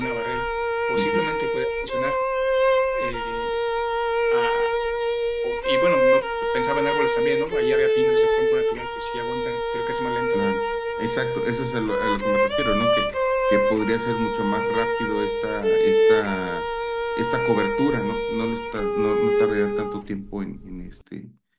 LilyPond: \new Staff \with { instrumentName = "violin" } { \time 4/4 \tempo 4 = 96 ais'2. c''4~ | c''4 ais'2.~ | ais'4 c''4 ais'2 | a'2 ais'2~ |
ais'2. b'8 c''8 | d''4 c''4 ais'2~ | ais'4 a'4 ais'2~ | ais'2 gis'2 | }